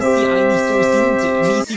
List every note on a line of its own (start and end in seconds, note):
0.00 1.64 C4
0.00 1.64 G4
0.00 1.64 C5
0.00 1.64 E5